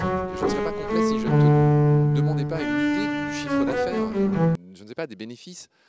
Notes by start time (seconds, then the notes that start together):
0.00 F#3
0.46 G#3
0.88 A3
1.27 D3
2.59 D4
3.46 C#4
3.71 B3
3.91 A3
4.12 G3
4.35 E3